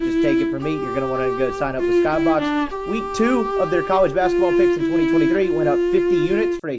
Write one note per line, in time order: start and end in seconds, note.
0.00 0.59 E4
0.60 1.78 G4
1.78 2.08 F4
2.12 2.38 E4
2.38 2.68 D4
2.70 4.20 G4
4.21 4.79 F4
4.79 5.39 E4
5.42 6.59 F4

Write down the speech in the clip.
Just take it from me. You're going to want to go sign up with Skybox. Week two of their college basketball picks in 2023 went up 50 units for a